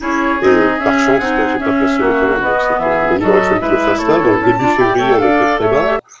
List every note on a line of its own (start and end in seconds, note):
0.00 0.41 C#4
0.00 0.40 E4
0.00 1.99 G#4
0.00 0.41 C#5
0.41 0.78 C4
0.41 0.79 D#4
0.41 0.79 D#5
0.78 1.18 C#4
0.78 1.19 C#4
0.78 1.19 E5
1.19 1.59 C4
1.19 1.59 D#4
1.19 1.59 F#5
1.59 2.39 C#4
1.59 1.99 C#4
1.59 2.39 E5
1.99 2.40 A#3
1.99 2.79 F#4
2.40 2.78 B3
2.40 3.20 B3
2.40 2.78 D#5
2.78 3.18 E3
2.78 3.19 G#4
2.78 3.18 E5
3.19 3.60 F#3
3.19 3.58 F#4
3.19 3.59 A4
3.19 3.60 D#5
3.58 3.99 G#3
3.58 4.58 E4
3.58 3.98 B4
3.58 3.98 E5
3.98 4.19 A3
3.98 4.58 A4
3.98 4.38 C#5
4.19 4.39 B3
4.40 4.60 C#4
4.40 4.80 A5
4.58 4.76 D4
4.58 4.77 F4
4.58 4.97 D5
4.76 4.96 E4
4.76 4.97 G4
4.76 5.19 G5
4.97 5.20 A3
4.97 5.77 A4
4.97 5.17 C#5
5.19 5.59 D4
5.19 5.61 D5
5.19 5.59 F5
5.59 5.99 A3
5.59 5.99 C#5
5.59 5.99 E5
5.85 5.99 G4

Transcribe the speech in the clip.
Et par chance, bah, j'ai pas placé mes commandes. Donc mais il aurait fallu que je le fasse là. Donc début février, on était très bas.